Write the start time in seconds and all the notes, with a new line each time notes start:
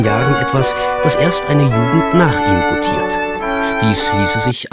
0.00 A#3 C#4 C#5 F#5
0.57 B3 F#4 B4 D5
1.12 G4
1.69 C#4 E4 A4 E5
2.27 D4 F#5
2.83 F#3 A5
3.39 C#4 E4 G5
3.95 D4 F#5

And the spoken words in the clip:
Jahren etwas, das erst eine Jugend nach ihm gutiert. Dies ließe sich